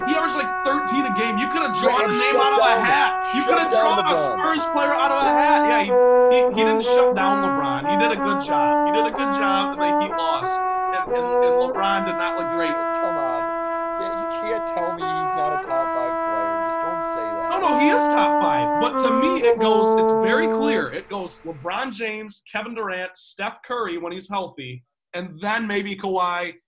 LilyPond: \new Staff \with { instrumentName = "trombone" } { \time 4/4 \tempo 4 = 92 fis'2. gis'4 | fis'2. e'4 | d'4 b4 a8 b8 cis'4 | d'8 cis'8 d'4 cis'4 d'8 e'8 |
fis'4 b4 e'2~ | e'2. fis'4 | e'2. d'4~ | d'4 c'8. ais16 a2 | }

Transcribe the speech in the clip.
He averaged like 13 a game. You could have drawn Yeah, a name out of a hat. You could have down drawn a Spurs player out of a hat. Yeah, he, he he didn't shut down LeBron. He did a good job. He did a good job, and the Heat lost. And and, and LeBron did not look great. Come on. Yeah, you can't tell me he's not a top five player. Just don't say that. No, no, he is top five. But to me, it goes. It's very clear. It goes LeBron James, Kevin Durant, Steph Curry when he's healthy, and then maybe Kawhi